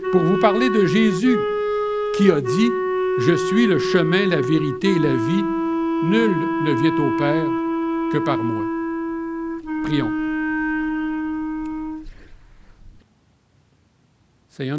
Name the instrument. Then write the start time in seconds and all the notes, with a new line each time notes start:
clarinet
0.00 F#4
1.22 G#4
2.42 F#4
4.81 E4
9.62 D#4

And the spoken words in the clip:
pour vous parler de Jésus qui a dit, Je suis le chemin, la vérité et la vie, nul ne vient au Père que par moi. Prions. Seigneur